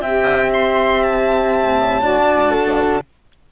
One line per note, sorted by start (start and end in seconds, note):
0.00 2.01 C4
0.00 2.00 G4
0.00 2.01 E5
0.00 0.50 G5
0.53 1.03 C6
1.03 3.01 A5
2.00 3.01 D4
2.00 3.00 F#4
2.00 2.50 D5
2.50 3.00 A4